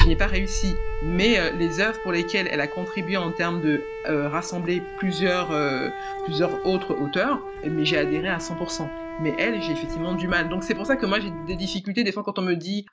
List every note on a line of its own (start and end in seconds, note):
0.00 4.71 A4
4.71 7.64 G4
7.64 8.22 F#4
8.25 11.78 E4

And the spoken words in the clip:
n'ai pas réussi. Mais euh, les œuvres pour lesquelles elle a contribué en termes de euh, rassembler plusieurs, euh, plusieurs autres auteurs, mais j'ai adhéré à 100%. Mais elle, j'ai effectivement du mal. Donc c'est pour ça que moi j'ai des difficultés des fois quand on me dit